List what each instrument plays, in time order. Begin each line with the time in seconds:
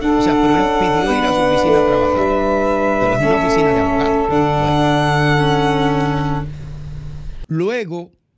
0.00 viola D4, tuba D4, saxophone A4, violin F#5
0.54 tuba C#4
1.04 tuba B3, saxophone B4
1.65 tuba A3
2.15 tuba G3, violin E5
3.20 tuba A3, viola C#4, saxophone A4
4.28 tuba D3, viola D4, violin F#5
5.37 viola C#4